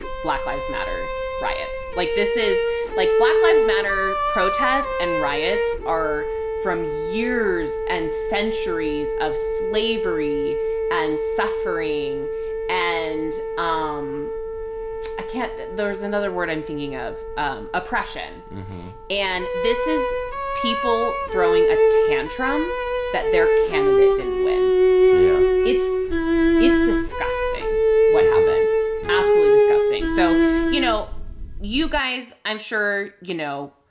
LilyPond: \new Staff \with { instrumentName = "viola" } { \time 4/4 \tempo 4 = 62 c''2 ais'4 a'4 | d''4 c''8 ais'8 a'2~ | a'1~ | a'1~ |
a'1 | b'4 cis''4 a'4 b'4 | a'8 g'8 fis'2 e'4 | b'8 a'4. gis'4 e'4 | }